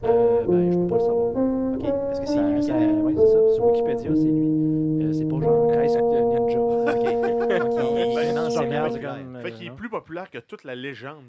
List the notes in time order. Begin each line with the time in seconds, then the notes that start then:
0.03 A#3
0.46 F3
0.90 A#3
1.35 C4
1.83 C#4
2.26 D4
2.70 D#4
3.16 A3
3.59 A#3
4.05 D#3
5.41 A#3